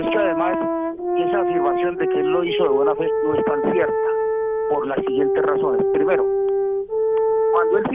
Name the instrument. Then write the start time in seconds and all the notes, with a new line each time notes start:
horn
0.00 E4
0.97 F4
1.94 F#4
2.45 G#4
2.95 A4
4.93 G4
6.88 A4